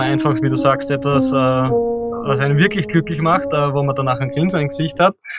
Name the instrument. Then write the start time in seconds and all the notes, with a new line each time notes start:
tuba
0.00 D#4
0.55 C#4
1.11 C4
1.68 A#3
2.23 G#3
3.33 C#4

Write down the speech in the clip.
einfach, wie du sagst, etwas, äh, was einen wirklich glücklich macht, äh, wo man danach ein Grinsen im Gesicht hat,